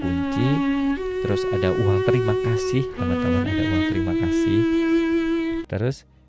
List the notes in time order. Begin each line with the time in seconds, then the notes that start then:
0.00 C#4
0.97 F#4
2.96 B3
3.46 D#4
3.93 E4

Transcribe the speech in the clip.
kunci, terus ada uang terima kasih teman-teman, ada uang terima kasih. Terus